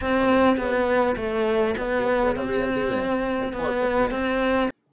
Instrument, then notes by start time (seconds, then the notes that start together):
cello
0.01 C4
0.56 B3
1.16 A3
1.77 B3
2.36 C4
3.53 B3
4.10 C4